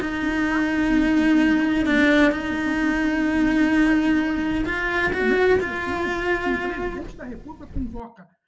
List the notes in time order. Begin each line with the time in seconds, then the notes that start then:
0.00 D#4
1.85 D4
2.32 D#4
4.65 F4
5.12 F#4
5.60 F4